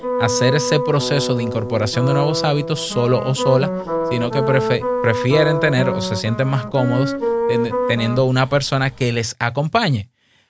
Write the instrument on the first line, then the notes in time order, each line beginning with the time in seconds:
bassoon
0.00 B3
0.95 B2
1.92 E3
2.89 G#3
3.35 B3
3.59 F#3
3.85 E3
4.29 A3
4.79 B3
5.28 E3
5.76 F#3
6.22 G#3
6.73 C#4
7.19 A#3
7.69 B3
7.95 G#3